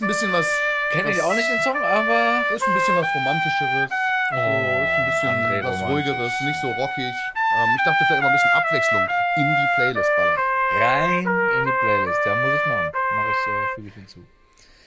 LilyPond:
\new Staff \with { instrumentName = "trumpet" } { \time 4/4 \tempo 4 = 139 d''2. e''4 | d''2 c''4 g''4~ | g''4 fis''4 e''2~ | e''4 fis''2.~ |
fis''4 a''4 g''4 f''4 | e''4 f''2 d''4 | c''2 ais'4 c''4 | d''2 c''2 | }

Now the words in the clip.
ein bisschen was. Kenne ich auch nicht den Song, aber. Ist ein bisschen was Romantischeres. Oh, so, ist ein bisschen André was romantisch, Ruhigeres, nicht so rockig. Ähm, ich dachte vielleicht immer ein bisschen Abwechslung in die Playlist ballern. Rein in die Playlist. Ja, muss ich machen. Mache ich, äh, füge ich hinzu.